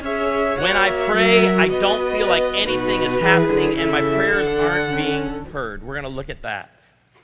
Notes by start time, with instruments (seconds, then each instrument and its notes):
0.00 cello C#4, viola G#4, violin C#5 E5
0.57 cello A#3, viola F#4, violin F#5
0.85 violin E5
1.13 cello F#3, violin A#4
1.67 cello B3, violin B4 D#5
2.63 cello B2, viola D#4, violin F#4 B4
3.20 cello E3, viola E4, violin G#4
3.48 cello D3
3.73 cello C#3, violin A4 E5
4.31 cello D3, viola D4, violin F#5
4.89 viola C#4